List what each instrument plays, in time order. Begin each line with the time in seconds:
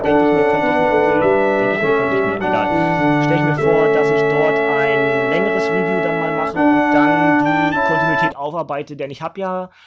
0.00 trombone D4, tuba D4, horn A4, trumpet F#5
0.33 tuba C#4
0.61 tuba B3, horn B4
0.90 tuba A3
1.20 tuba G3, trumpet E5
1.79 tuba A3, trombone C#4, horn A4
2.10 tuba G3
2.39 tuba F#3, trombone D4, trumpet F#5
2.70 tuba E3
2.97 tuba D3
3.57 tuba A3, trombone C#4, trumpet E5
6.54 trombone D4, tuba D4, trumpet F#5
7.44 trumpet G5
7.71 tuba C#4, trombone E4, trumpet A5